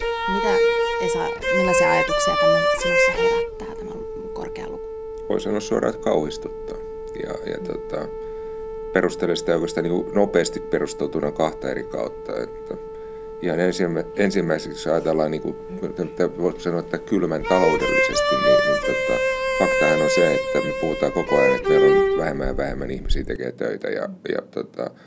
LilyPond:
\new Staff \with { instrumentName = "violin" } { \time 4/4 \tempo 4 = 86 ais'2 c''4 d''4 | c''8 ais'8 a'2.~ | a'1~ | a'1~ |
a'1~ | a'1~ | a'4 ais'8 c''8 d''4 c''4~ | c''2~ c''8 b'8 g'4 | }